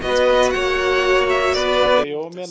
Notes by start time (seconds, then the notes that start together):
0.00 B3 F#4 B4 D#5
0.50 A#3 C#5 F#5
1.29 E5
1.54 B3 B4 D5